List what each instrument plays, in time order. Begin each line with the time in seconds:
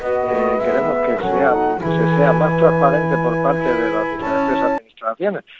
0.00 double bass B3, saxophone F#4, horn B4, flute D#5
0.32 double bass A3
0.58 double bass G#3, saxophone B3, flute E5
1.19 double bass F#3, saxophone C#4, horn A4, flute F#5
1.49 saxophone D#4
1.77 saxophone E4, flute G#5
1.83 double bass E3, horn G#4
2.09 horn A4
2.38 horn B4
3.59 double bass E4
4.19 double bass C#4, horn C#5, flute A5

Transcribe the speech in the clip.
eh, queremos que sea, se sea más transparente por parte de las diferentes administraciones,